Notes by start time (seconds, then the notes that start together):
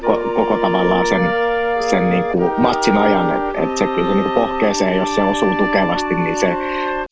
0.00 A#3 F4 D5 A#5
1.17 A#4 F5
1.75 G#4
2.35 D#4 G4 A#4 G5
2.97 D4
3.53 C4 D#5 A5
4.71 D4 D5
5.91 F#4
6.49 C5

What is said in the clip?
koko tavallaan sen, sen niinku matsin ajan, että et se kyllä se niinku pohkeeseen, jos se osuu tukevasti, niin se,